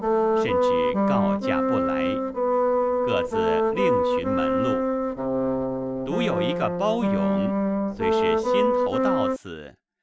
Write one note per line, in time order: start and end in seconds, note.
0.00 0.46 A3
0.46 0.93 B3
0.93 1.40 G3
1.40 2.33 C4
2.33 3.27 B3
3.30 3.74 A3
3.74 4.21 B3
4.22 5.15 C4
5.15 6.09 C3
6.09 6.99 F3
6.99 7.93 G3
7.98 8.42 A3
8.42 8.89 B3
8.90 9.36 C4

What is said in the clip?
甚至告假不来，各自另寻门路。独有一个包勇，虽是心头到此，